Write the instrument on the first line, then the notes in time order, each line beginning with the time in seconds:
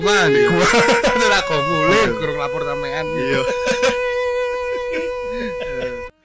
violin
0.00 G#4
0.67 A#4
1.02 B4
1.38 C#5
2.08 B4